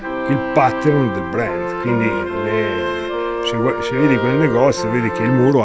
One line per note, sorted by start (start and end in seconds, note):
0.00 1.45 C3
0.00 1.43 E4
0.00 1.45 G4
0.00 3.07 C5
1.43 1.84 F3
1.43 3.88 F4
1.43 1.86 A4
1.84 2.26 G3
1.84 2.25 A#4
2.25 3.09 A3
2.25 3.48 C5
3.07 3.92 A#3
3.07 3.90 D5
3.50 4.73 A#4
3.88 4.74 D#3
3.88 4.70 G4
3.94 5.53 C5
4.73 5.53 F3
4.73 5.13 F4
4.73 5.53 A4
5.13 5.53 D#4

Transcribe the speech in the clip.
il pattern del brand, quindi le, se, se, vedi quel negozio vedi che il muro